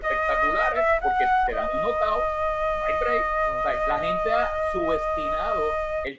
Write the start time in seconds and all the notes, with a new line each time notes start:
0.02 D#5
0.74 E5
1.00 F#5
1.50 D#5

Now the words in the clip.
espectaculares porque te dan un knockout, no hay break. la gente ha subestimado el